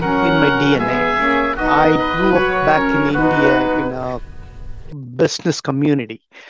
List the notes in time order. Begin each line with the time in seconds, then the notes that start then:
0.00 F#3 C#4 A#4 F#5
0.78 G#3 B3 G#4 E5
1.16 A#3 C#4
1.55 B3 D#4 F#4 D#5
1.98 B4
2.16 E4
2.33 F#3 F#4 C#5
2.73 C#4 A#4
3.12 B3 D#4 F#4 B4